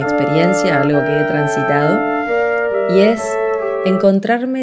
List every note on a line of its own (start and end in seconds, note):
0.00 1.37 D4
0.00 0.90 A4
0.00 0.90 D5
0.00 0.90 F5
0.90 1.36 A#4
0.90 2.24 E5
0.90 1.80 G5
1.36 1.81 C#4
1.36 2.26 A4
1.80 2.25 D4
1.80 2.70 F5
2.26 2.69 A#3
2.26 3.15 A#4
2.26 3.16 D5
2.69 3.14 G3
2.69 4.07 E5
3.16 4.07 A3
3.16 3.59 A4
3.16 4.06 C#5
3.59 4.04 G4